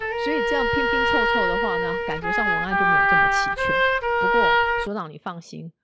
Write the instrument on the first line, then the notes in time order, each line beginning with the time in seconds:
oboe
0.00 A#4
2.22 G#4
2.69 G4
3.56 C5
4.01 A#4